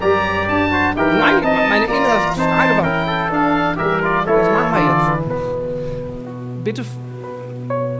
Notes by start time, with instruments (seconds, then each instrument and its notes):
0.00 tuba G3, trombone G4, trumpet D5, oboe A#5
0.48 tuba D4, oboe A5
0.71 trombone F#4, trumpet C5
0.95 tuba D#4, trombone G4, trumpet A#4, oboe G5
1.18 tuba D4, trombone F4
1.42 tuba C4, trombone D#4, trumpet D#5, oboe A5
1.86 tuba A#3, trombone F4, trumpet D5, oboe A#5
2.35 tuba C4, trombone D#4, trumpet C5, oboe A5
2.82 tuba C#4, trombone E4, trumpet A#4, oboe G5
3.06 trumpet A4
3.30 tuba D4, trombone D4, oboe F5
3.75 tuba G3, trombone G4, trumpet A#4, oboe E5
4.01 trombone F4, oboe D5
4.25 tuba A3, trombone E4, trumpet A4, oboe C#5
4.71 tuba D3, trombone F4, oboe D5